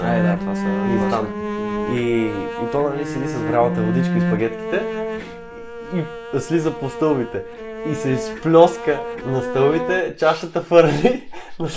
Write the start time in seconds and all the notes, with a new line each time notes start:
0.00 F3
0.37 G3
1.17 G#3
1.99 A#3
2.81 D#3
3.60 F3
4.40 A3
5.23 A#3
7.57 A3
8.37 A#3
9.20 B3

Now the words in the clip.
Ай, да, това са Инстантни. И, и то, нали, седи с врялата водичка и спагетките и, и слиза по стълбите. И се сплеска на стълбите, чашата фърли,